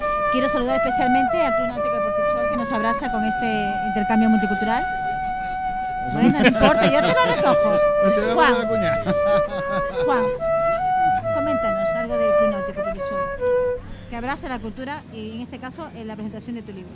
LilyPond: \new Staff \with { instrumentName = "flute" } { \time 4/4 \tempo 4 = 139 d''4. e''8 fis''4 e''4 | d''2 cis''4 fis''4~ | fis''1~ | fis''2. e''4~ |
e''4 d''2 b'4 | e''4 d''4 cis''4 b'4 | e''4 fis''4 e''2 | d''4 cis''8 d''16 e''16 cis''4 b'4 | }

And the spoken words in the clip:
Quiero saludar especialmente al Club Náutico de Portichol, que nos abraza con este intercambio multicultural. Bueno, no importa, yo te lo recojo. A Juan. Juan, coméntanos algo del Club Náutico Portichol, que abraza la cultura y en este caso en la presentación de tu libro.